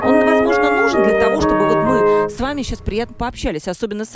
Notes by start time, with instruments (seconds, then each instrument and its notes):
0.00 tuba C4, trombone D#4, horn G#4, trumpet D#5
0.44 trombone C#4, tuba C#4, trumpet F5
0.93 tuba G3, horn A#4, trumpet D#5
1.15 trombone A#3
1.35 tuba D#3, trombone D#4, horn G#4, trumpet C#5
1.62 horn G4
1.84 tuba G#3, horn G#4, trumpet C5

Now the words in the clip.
Он, возможно, нужен для того, чтобы вот мы с вами сейчас приятно пообщались, особенно с